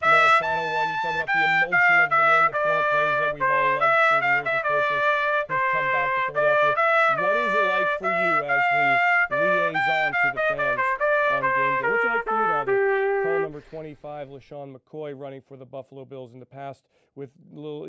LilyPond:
\new Staff \with { instrumentName = "trumpet" } { \time 4/4 \tempo 4 = 142 e''4 a''2 g''4 | f''4 e''4 d''2 | c''4 e''4 f''8 e''8 d''4~ | d''4 c''2 d''4 |
e''4 d''2 e''4 | f''2 d''4 g''4 | f''8 dis''8 d''8 c''8 d''4 c''4 | ais'4 a'4 g'2 | }